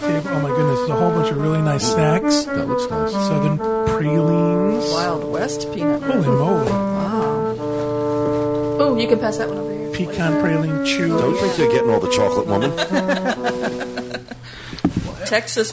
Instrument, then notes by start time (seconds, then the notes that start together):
bassoon
0.00 D4
0.23 C#4
0.46 B3
0.88 A3
1.37 G#3
1.80 A3
2.21 D4
2.45 C#4
2.66 B3
2.89 A3
3.11 G3
3.58 A3
4.02 D3
5.78 D4
5.99 C#4
6.24 B3
6.44 A3
6.67 G3
7.10 A3
7.57 D3
10.23 D4
10.65 C#4
11.10 B3
11.57 A#3
12.01 B3
12.44 E3
12.88 F#3
13.32 B2